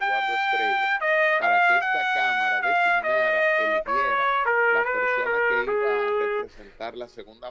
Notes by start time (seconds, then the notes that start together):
0.00 G5
1.00 D#5
1.42 F5
1.81 F#5
2.62 F5
3.03 D#5
3.86 C#5
4.45 A#4
4.85 B4
5.25 A#4
5.66 G#4